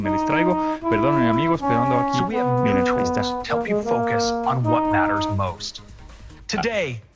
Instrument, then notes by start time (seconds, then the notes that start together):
saxophone
0.00 D#4
0.78 E4
1.56 C#4
2.29 B3
3.47 A#3
3.65 G#3
3.81 A#3
4.60 D#4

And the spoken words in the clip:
me distraigo, perdonen amigos, pero ando aquí. Miren, ahí está. Today,